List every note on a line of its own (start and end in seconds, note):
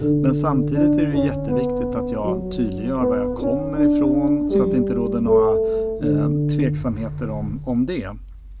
0.00 0.74 D3
0.74 1.11 D4
1.14 1.48 C#4
1.48 2.23 B3
2.24 2.99 F#3
3.00 3.38 B3
3.41 3.75 C#4
3.75 4.49 D4
4.49 5.24 G3
5.25 6.00 A3
6.00 6.75 D3